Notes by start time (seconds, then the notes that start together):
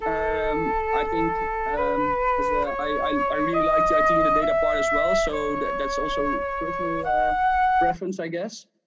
0.00 A4
1.76 B4
2.65 C#5
3.53 D#5
4.41 E5
5.31 C#5
7.03 F#5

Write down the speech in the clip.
Um, I think um, as a, I, I, I really like the IT and the data part as well. So that, that's also personal uh, preference, I guess.